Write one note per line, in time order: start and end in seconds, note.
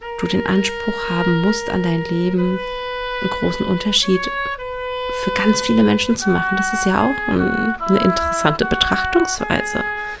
0.01 2.37 A#4
2.37 3.97 B4
4.01 4.58 C#5
4.58 6.18 B4
6.19 6.97 F#4
6.97 7.37 G#4
7.37 7.77 F#4
7.79 8.59 E4
8.59 9.38 F#4
9.38 10.18 G#4